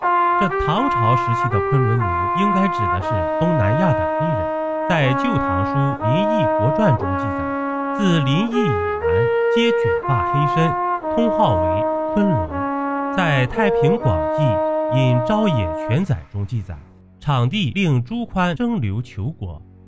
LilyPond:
\new Staff \with { instrumentName = "trombone" } { \time 4/4 \tempo 4 = 120 f'4 g'8 f'4. g'4 | f'2 dis'2~ | dis'2 cis'2 | dis'2 cis'2~ |
cis'4 gis'4 ais'2 | f'2 dis'2~ | dis'4 cis'2 ais4 | dis'1 | }